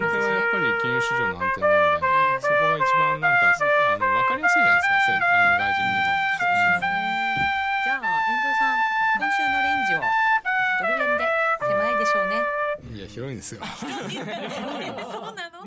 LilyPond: \new Staff \with { instrumentName = "trumpet" } { \time 4/4 \tempo 4 = 150 ais'2.~ ais'8 c''8 | d''4 c''4 d''4 c''4 | f''4 d''4 c''4 f''4 | g''4 f''4 g''2 |
f''4 g''2. | a''2. g''4~ | g''4 a''4 fis''4 e''8 d''8 | e''4 d''2. | }